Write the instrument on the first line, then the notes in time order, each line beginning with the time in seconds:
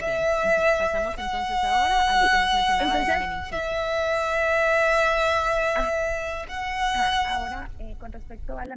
violin
0.00 E5
1.17 F#5
3.51 E5
6.48 F#5